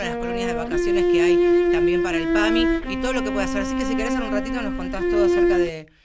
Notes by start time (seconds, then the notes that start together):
0.00 A#3
0.71 F4
2.10 E4
2.83 C4
4.98 F4